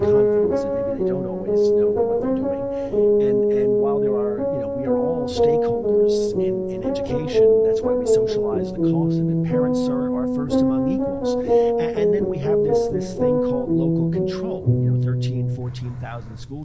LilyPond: \new Staff \with { instrumentName = "tuba" } { \time 4/4 \tempo 4 = 123 gis4 cis'4 fis4 gis4 | ais8 c'8 cis'4 gis2~ | gis4 cis'4 b4 ais4 | gis4 fis4 cis'8 b8 a4 |
b8 a8 gis8 fis8 e4. b8~ | b4. c'4 cis'8 b8 ais8~ | ais8 gis8 fis8 gis8 ais8 fis8 b4 | e4 fis4 b,2 | }